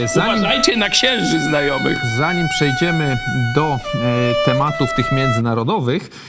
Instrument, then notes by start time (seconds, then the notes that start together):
violin
0.00 E5
0.73 F#5
3.84 D5
4.67 E5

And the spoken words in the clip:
E, Zanim, Uważajcie na księży znajomych. zanim przejdziemy do e, tematów tych międzynarodowych,